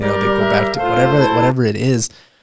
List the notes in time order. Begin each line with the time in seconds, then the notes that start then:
0.00 G3 G4 A#4 D5
0.38 E5
0.74 A3 C5 F5
0.81 F4
1.17 E4 A5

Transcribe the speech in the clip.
You know, they go back to whatever whatever it is.